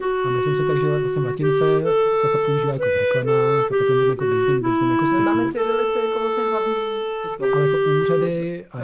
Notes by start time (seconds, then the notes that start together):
0.00 F#4
1.40 G4
1.82 A4
2.78 B4
3.24 A4
3.70 G4
4.16 F#4
4.60 E4
5.54 A4
7.39 G4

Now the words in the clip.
A myslím si tak, že vlastně v latince to se používá jako v reklamách a v takovém tom jako běžným, běžným jako styku. My máme cyrilice jako vlastně hlavní písmo. Ale jako úřady a no.